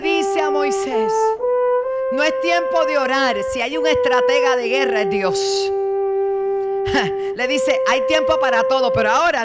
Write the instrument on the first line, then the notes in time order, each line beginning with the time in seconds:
horn
0.00 G4
0.90 A4
1.38 B4
1.83 C5
3.70 B4
4.61 G4
7.39 C5